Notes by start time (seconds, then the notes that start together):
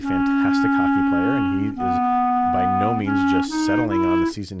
0.00 C#4
1.74 B3
3.02 C#4
3.47 D#4
3.87 E4